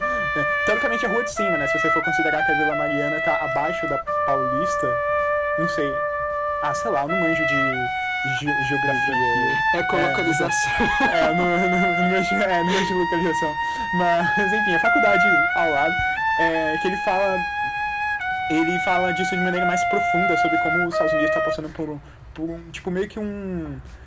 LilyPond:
\new Staff \with { instrumentName = "trumpet" } { \time 4/4 \tempo 4 = 89 d''2 e''4 fis''8 g''8 | e''2 d''2~ | d''2~ d''8 e''4 fis''8~ | fis''8 gis''4 a''4 fis''4 gis''8~ |
gis''8 f''2 ais''4.~ | ais''4 gis''4 f''4 fis''4 | a''8 gis''2~ gis''8 fis''4~ | fis''4 f''2 dis''4 | }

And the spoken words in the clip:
é, teoricamente a rua de cima, né, se você for considerar que a Vila Mariana tá abaixo da Paulista, não sei, ah, sei lá, eu não manjo de ge geografia. geografia. É com localização. É, é no, no, no, manjo, é, no manjo de localização. Mas, enfim, a faculdade ao lado, é, que ele fala ele fala disso de maneira mais profunda sobre como os Estados Unidos está passando por, por um, tipo, meio que um